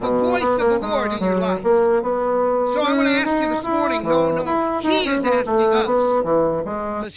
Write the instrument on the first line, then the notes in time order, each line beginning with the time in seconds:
bassoon
0.00 B2
0.39 B3
0.59 A#3
0.81 G#3
1.19 F#3
1.63 A#3
2.02 B3
2.81 C#4
3.24 D#4
3.63 E4
4.02 E3
4.45 E4
4.83 D#4
5.04 C#4
5.22 B3
5.46 A3
5.85 B3
6.23 E3
6.64 G#3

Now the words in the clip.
the voice of the Lord in your life? So I want to ask you this morning no, no, He is asking us because